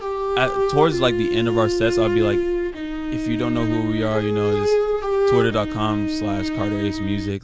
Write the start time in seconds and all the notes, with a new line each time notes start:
0.00 G4
0.90 F4
2.74 D#4
4.11 G#4
5.01 G4
5.50 D#4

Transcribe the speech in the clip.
at, towards like the end of our sets, I'll be like, if you don't know who we are, you know, just twitter.com slash Carter Ace Music.